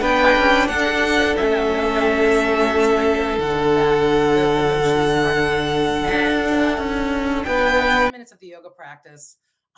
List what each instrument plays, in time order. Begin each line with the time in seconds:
0.00 cello B3, viola D4, violin B4 G5
0.37 cello C#4
0.68 cello D4, violin A4 F#5
1.36 cello A3, viola C#4, violin E5
3.38 cello D3, viola D4, violin F#5
6.11 cello D4
6.77 cello C#4
7.43 cello B3, violin B4 G5